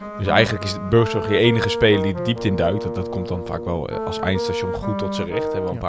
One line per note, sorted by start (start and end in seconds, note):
0.00 0.22 G#3
0.24 0.47 G3
0.47 0.94 G#3
0.94 1.41 A3
1.41 1.88 A#3
1.89 2.12 D#3
2.13 2.33 F3
2.33 3.85 A#2
3.89 4.32 A3
4.32 4.79 A#3
4.80 5.27 G3
5.29 5.74 D#3